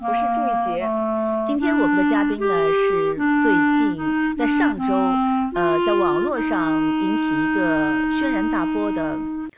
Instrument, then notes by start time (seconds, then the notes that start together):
clarinet
0.00 A#3
0.78 A3
1.58 D4
2.38 G4
3.16 D4
3.95 D#4
4.35 D4
4.75 C4
5.52 F4
6.32 D#4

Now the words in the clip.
我是祝一杰，今天我们的嘉宾呢是最近在上周，呃，在网络上引起一个轩然大波的，